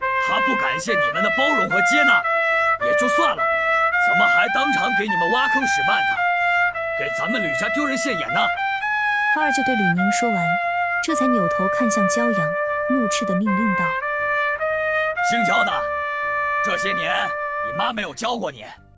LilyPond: \new Staff \with { instrumentName = "trumpet" } { \time 4/4 \tempo 4 = 107 c''4. d''8 e''4 f''4 | e''4 d''4 e''4 f''4 | g''4 a''4 g''4 f''4 | e''2~ e''8. f''8 g''8 gis''16~ |
gis''8. g''4 f''2 d''16~ | d''1 | c''4 d''4 dis''4 f''4 | d''1 | }